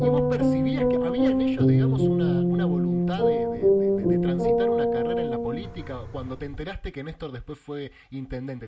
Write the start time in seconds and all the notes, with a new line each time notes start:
0.00 B3
0.38 C4
0.78 B3
1.17 C4
1.59 C3
1.97 F3
3.18 A#3
3.61 G3
4.04 F3
4.38 A#3